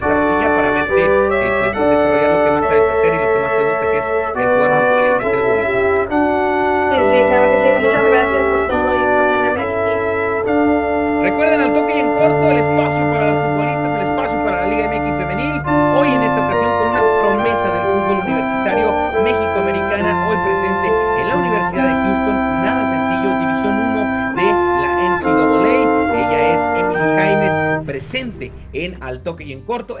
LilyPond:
<<
  \new Staff \with { instrumentName = "trumpet" } { \time 4/4 \tempo 4 = 69 d''4. e''8 fis''4 e''4~ | e''4 d''4 e''4 fis''4 | e''2 d''4 e''4 | f''1~ |
f''2 a''4 ais''8 a''8 | g''2. a''4~ | a''4 g''2. | a''4 f''2 g''4 | }
  \new Staff \with { instrumentName = "horn" } { \time 4/4 a'4 b'8 cis''8 d''4 cis''4~ | cis''4 b'4 a'8 g'8 fis'4 | b'4 a'8 g'8 fis'4 a'4~ | a'1~ |
a'2 d''2~ | d''4 c''2.~ | c''1~ | c''4 a'4 ais'2 | }
  \new Staff \with { instrumentName = "trombone" } { \time 4/4 fis'4 g'4 a'2~ | a'4 fis'4 e'4 d'4~ | d'4 cis'4 d'4 e'4 | d'1~ |
d'2 f'2~ | f'4 e'8 d'8 e'4 f'4~ | f'4 e'2. | f'4 c'4 d'4 dis'4 | }
  \new Staff \with { instrumentName = "tuba" } { \time 4/4 d'4 g4 d'4 a4~ | a4 b4 cis'4 d'4 | g4 a4 b4 cis'4 | d'2 d2~ |
d2 d'8 c'8 ais8 a8 | ais8 g8 c'8 ais8 a8 g8 f8 g8 | a8 f8 c'2. | f'4 dis'4 ais4 dis4 | }
>>